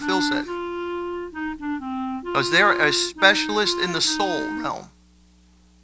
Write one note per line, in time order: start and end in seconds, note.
0.00 0.44 D4
0.44 1.32 F4
1.32 1.54 D#4
1.59 1.79 D4
1.79 2.22 C4
2.22 3.12 F4
3.15 3.60 D#4
3.61 4.02 F4
4.02 4.70 D#4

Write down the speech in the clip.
Phil said. Because they're a specialist in the soul realm.